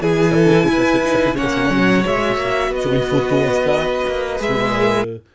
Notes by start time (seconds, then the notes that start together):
0.00 E3 E4 G#4 G#5
0.32 A4
0.68 E4 B4
1.03 D#4
1.35 A#3 C#4 C#5 F#5
1.70 F#3
2.04 G#3 F#4 E5
2.36 A#3
2.67 B3 B4
2.74 D#5
4.07 A#3
4.39 G#3 G#4 E5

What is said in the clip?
ça peut être potentiel, ça peut potentiellement déboucher sur quelque chose, sur une photo Insta, sur euh,